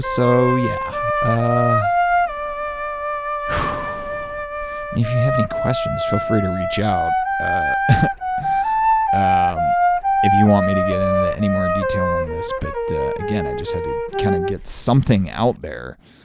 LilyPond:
\new Staff \with { instrumentName = "flute" } { \time 4/4 \tempo 4 = 132 c''2 d''4 dis''4 | f''4 d''2.~ | d''2. dis''4 | e''2. fis''4 |
g''2 fis''8 g''8 a''4 | g''4 f''4 g''4 dis''4 | d''4 dis''4 c''4 ais'8 c''16 cis''16 | ais'4 gis'4 ais'4 g'4 | }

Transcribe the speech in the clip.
So yeah, uh, I mean, if you have any questions, feel free to reach out. Uh, um, if you want me to get into any more detail on this, but uh, again, I just had to kind of get something out there